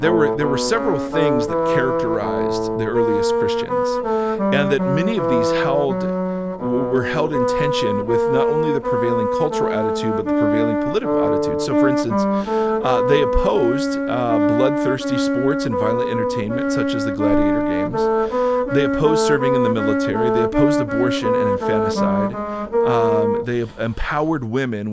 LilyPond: \new Staff \with { instrumentName = "bassoon" } { \time 4/4 \tempo 4 = 82 a,8 b,8 cis8 d8 e4 a,4 | ais4 b8 a8 g8 fis8 e4 | fis4 b,4 b4 ais4 | b4 a4 d'4 d4 |
d'8 g8 a8 b4 cis'4 d'8~ | d'8 cis'4 b4 cis'4 d'8~ | d'8 a8 b8 cis'8 a8 b8 cis'8 a8 | d'8 cis'8 b8 a8 g8 gis8 ais4 | }